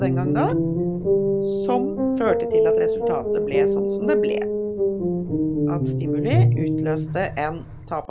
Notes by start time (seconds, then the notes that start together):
0.00 C3
0.22 D3
0.49 E3
0.74 F3
1.04 G3
1.96 C4
2.26 A#3
2.49 A3
3.00 A#3
3.23 G#3
3.52 G3
4.01 G#3
4.76 G3
4.99 F3
5.29 D#3
5.54 D3
5.79 C3
6.03 D3
6.31 A#2
6.54 D#3